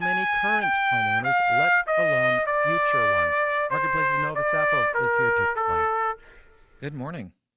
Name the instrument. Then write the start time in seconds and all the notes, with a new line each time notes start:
trumpet
0.00 G#5
0.61 G5
1.23 F5
1.86 D#5
2.46 D5
3.70 C5
4.35 D5
4.94 A#4
5.55 A4